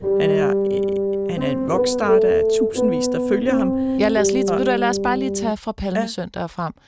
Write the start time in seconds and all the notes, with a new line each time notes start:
0.01 G3
1.35 C4
1.74 B3
2.05 A3
2.75 B3
3.45 C4
4.14 G3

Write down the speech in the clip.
han er, øh, han er en rockstar, der er tusindvis, der følger ham. Ja, lad os, lige, Og- du, lad os bare lige tage fra Palmesøndag og frem,